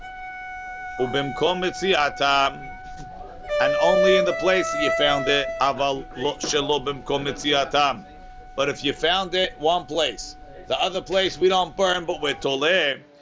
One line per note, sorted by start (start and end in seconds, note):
0.00 3.48 F#5
3.48 4.26 D5
4.26 5.82 E5
5.82 12.43 F#5